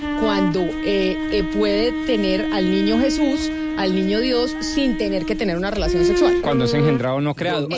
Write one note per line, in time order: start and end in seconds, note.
0.00 0.55 D4
0.55 5.79 D#4
5.84 6.43 F4
6.44 6.99 A#3